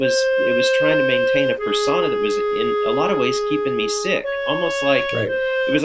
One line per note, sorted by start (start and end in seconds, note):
0.00 1.57 C5
1.57 4.21 G#4
4.23 5.27 C#5
5.27 5.79 C5